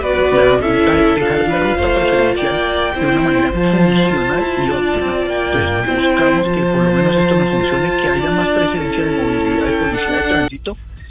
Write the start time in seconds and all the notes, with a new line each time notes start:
0.00 B3 F#4 B4 D5
0.59 C#4 E4 A4 E5
1.18 D4 F4 F5
1.48 B4
1.76 A3 C5
2.35 A#3 D5 G5
2.94 C4 E4 C5
3.52 F3 F4 A5
4.08 F4
4.38 E4
4.70 D4 D5
5.00 C4
5.26 A#3 G5
5.85 C4 E4 C5
6.43 F3 F4 A5
7.61 F4
8.18 D4 D5
8.75 C#4 E4 A4
9.65 G5
9.90 D4 F#5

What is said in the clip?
la dejar la ruta preferencial de una manera funcional y óptima. Entonces buscamos que por lo menos esto nos funcione, que haya más presencia de movilidad y policía de tránsito.